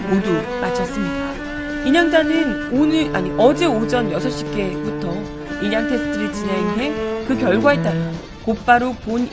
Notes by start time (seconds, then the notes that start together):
0.00 G3
0.21 A3
0.44 B3
0.88 C#4
1.37 D4
2.73 D3
5.47 D4
6.33 G#3
6.80 A3
7.27 A2
7.70 E3